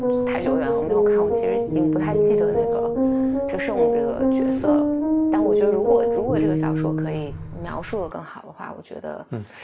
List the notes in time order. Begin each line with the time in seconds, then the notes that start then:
0.00 B3
0.45 C4
0.65 A#3
0.87 G#3
1.29 A#3
1.67 D#3
2.11 G#3
2.54 A#3
2.95 C4
3.32 C#4
3.74 A#3
4.19 C4
4.64 D4
5.01 D#4
5.42 G#3
5.84 A#3
6.28 D#3